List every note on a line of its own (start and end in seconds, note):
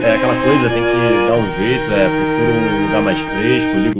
0.00 0.67 C4
0.00 0.67 D#4
0.00 0.68 C5
0.00 1.30 G#5
0.67 1.33 A#3
0.67 1.33 F4
0.67 1.33 D5
1.32 3.28 D#3
1.32 3.93 D#4
1.32 3.93 A#4
1.32 3.93 G5
3.28 3.93 D#4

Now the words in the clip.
É aquela coisa, tem que dar um jeito, é, procura um lugar mais fresco, liga